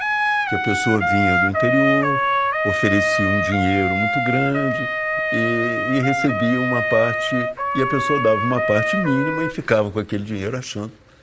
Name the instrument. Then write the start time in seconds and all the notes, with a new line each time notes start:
trumpet
0.00 G#5
0.47 F#5
1.00 F5
1.53 D#5
2.02 C#5
2.52 D#5
3.51 F5
4.53 D#5
6.02 F5
6.28 D#5
7.57 C#5
8.55 D#5
9.04 B4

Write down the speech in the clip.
que a pessoa vinha do interior, oferecia um dinheiro muito grande e, e recebia uma parte e a pessoa dava uma parte mínima e ficava com aquele dinheiro achando